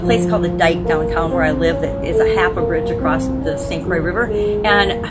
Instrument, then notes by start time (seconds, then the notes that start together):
tuba
0.01 F3
0.84 A#3
1.29 C4
1.69 C#4
2.11 A3
2.57 A#3
3.00 C4
3.41 C#4
3.85 F#3
4.26 G#3
4.66 A#3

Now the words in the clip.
place called the Dike downtown where I live that is a half a bridge across the St. Croix River. And